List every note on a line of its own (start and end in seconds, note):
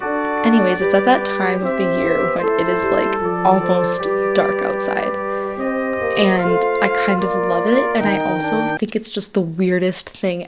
0.00 0.78 D4
0.00 0.80 F#4
0.00 0.80 A4
0.00 1.60 D5
0.78 1.58 G3
0.78 2.40 G4
0.78 1.60 B4
1.62 2.02 C4
1.62 2.39 C5
1.62 2.38 E5
2.02 2.40 B3
2.38 2.80 A3
2.38 3.19 E4
2.38 3.98 A4
2.38 3.18 C5
2.81 3.20 G3
3.20 3.99 F3
3.20 3.61 A4
3.20 5.58 D5
3.61 4.00 C5
3.98 5.57 G3
3.98 6.38 G4
3.98 5.60 B4
5.57 5.97 C4
5.57 7.20 C5
5.57 6.38 D#5
6.01 6.41 A#3
6.38 7.98 F4
6.38 7.18 F5
6.44 7.17 A3
7.17 7.97 A#3
7.17 8.77 A#4
7.17 7.99 D5
7.98 8.77 D#3
7.98 8.38 D#4
7.98 8.77 G5
8.41 8.77 D4